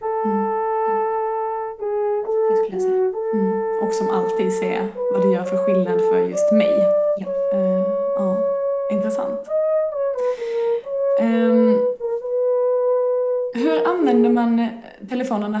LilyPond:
\new Staff \with { instrumentName = "horn" } { \time 4/4 \tempo 4 = 133 a'1 | gis'4 a'4 fis'4 a'4~ | a'2. b'4 | cis''4 a'4 d''2 |
cis''1~ | cis''4 dis''4 cis''8 b'8 ais'4 | cis''4 b'4. ais'8 b'4~ | b'2 ais'4 gis'4 | }